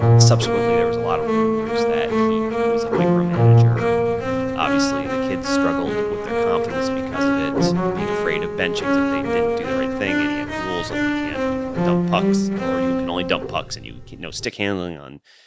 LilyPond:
\new Staff \with { instrumentName = "double bass" } { \time 4/4 \tempo 4 = 143 ais,4 ais2 a4 | ais4 a4 ais4 f4 | ais,4 ais4 c'4 cis'4 | c'4 cis'4 gis4 ais4 |
c'4 cis'4 f8 fis8 gis4~ | gis4 cis'4 ais4 c'4 | d'4 dis'4 d'4 c'4 | f4 g4 c'2 | }